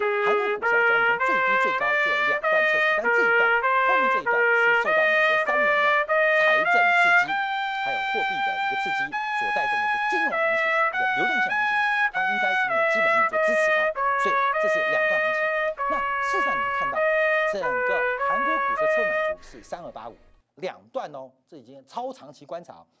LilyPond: \new Staff \with { instrumentName = "trumpet" } { \time 4/4 \tempo 4 = 99 gis'4 ais'4 c''4 d''4 | dis''4 ais'4 c''4 ais'4 | dis''4 d''4 dis''4 f''4 | g''2. gis''4~ |
gis''4 e''4 fis''4 gis''4 | fis''4 e''4 dis''4 cis''4 | dis''2 cis''2 | dis''4 b'4 cis''4 dis''4 | }